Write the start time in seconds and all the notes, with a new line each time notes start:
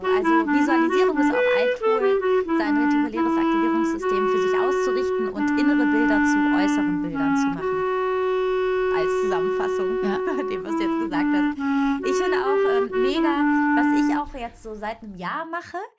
0.02 F#4
0.22 E4
0.44 D4
0.67 E4
0.88 F#4
1.12 D4
1.32 B4
1.80 A4
2.00 G4
2.19 F#4
2.45 E4
2.63 D4
3.14 E4
3.98 F#4
5.36 D4
7.11 C#4
7.57 F#4
10.65 E4
11.09 D4
11.55 C#4
11.99 F#4
12.42 G4
12.89 F#4
13.12 E4
13.34 D4